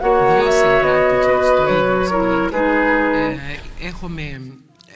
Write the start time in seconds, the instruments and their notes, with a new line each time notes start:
0.00 bassoon A#3, clarinet F#4, oboe C#5, flute F#5
0.45 flute E5
0.81 bassoon B3, flute D#5
1.26 oboe B4
1.66 bassoon F#3, flute C#5
2.10 clarinet E4, oboe A#4
2.51 bassoon G#3, clarinet D#4, oboe G#4, flute B4